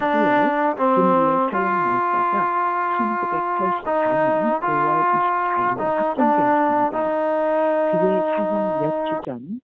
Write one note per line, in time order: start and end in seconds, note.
0.00 0.76 D4
0.76 1.52 C4
1.52 3.83 F4
3.85 4.61 D#4
4.61 5.77 F4
5.78 6.16 D#4
6.18 6.92 D4
6.92 9.23 D#4